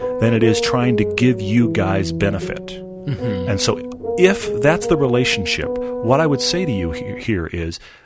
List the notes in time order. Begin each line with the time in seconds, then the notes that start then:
0.00 B3
0.40 A#3
0.80 G#3
1.17 F#3
1.59 E3
2.40 F#3
3.18 B3
4.03 A#3
4.41 G#3
4.81 A#3
5.61 B3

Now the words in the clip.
than it is trying to give you guys benefit. Mm-hmm. And so, if that's the relationship, what I would say to you here is